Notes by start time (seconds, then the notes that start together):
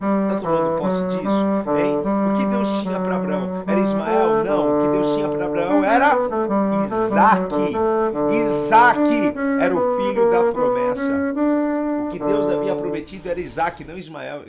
0.00 G3
0.43 E3
0.81 F#3
1.23 G3
1.64 D3
2.03 G3
2.84 F#3
3.66 G3
4.04 A3
4.46 D3
5.67 D4
5.84 C#4
6.09 B3
6.29 A3
6.48 G3
6.89 A3
7.09 G3
7.30 F#3
7.49 D3
7.72 A3
8.12 D3
8.93 D4
9.33 C#4
9.73 B3
10.14 A#3
10.53 B3
10.94 C#4
11.34 D4
12.19 D3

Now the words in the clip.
Tá tomando posse disso? Hein? O que Deus tinha para Abraão? Era Ismael? Não. O que Deus tinha para Abraão era Isaac. Isaac era o filho da promessa. O que Deus havia prometido era Isaac, não Ismael.